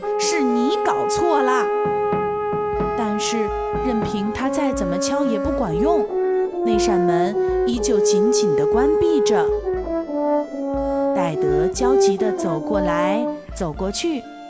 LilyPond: \new Staff \with { instrumentName = "horn" } { \time 4/4 \tempo 4 = 143 gis'1~ | gis'1~ | gis'2~ gis'8 cis'4.~ | cis'4. gis'4 fis'4 f'8~ |
f'4. fis'4 gis'4.~ | gis'2. fis'8 e'8 | d'4 cis'2 fis'4 | g'4 fis'8 e'8 d'2 | }